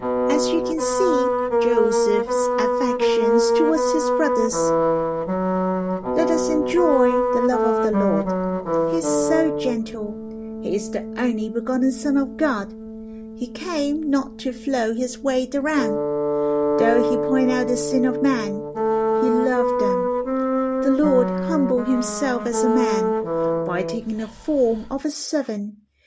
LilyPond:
\new Staff \with { instrumentName = "bassoon" } { \time 4/4 \tempo 4 = 80 b,4 b4 ais4 b4 | ais4 b4 e4 fis4 | b,4 b4 a8 g8 fis8 e8 | d4 a2.~ |
a1~ | a4 d2.~ | d4 a4 b4 c'4 | fis4 gis4 a4 e4 | }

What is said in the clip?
as you can see, Joseph's affections towards his brothers. Let us enjoy the love of the Lord. He is so gentle. He is the only begotten Son of God. He came not to flow his weight around. Though he point out the sin of man, he loved them. The Lord humbled himself as a man by taking the form of a servant